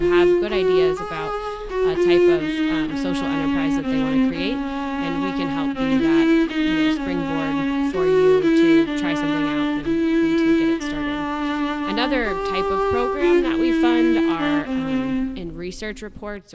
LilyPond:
\new Staff \with { instrumentName = "viola" } { \time 4/4 \tempo 4 = 125 f'4 fis'4 gis'4. fis'8 | f'4 dis'4 cis'2 | c'4 cis'2. | c'8 e'4 dis'4 cis'4.~ |
cis'8 fis'4 e'4 d'4.~ | d'8 e'2 d'4.~ | d'4. g'2 f'8 | e'2 d'8 c'4. | }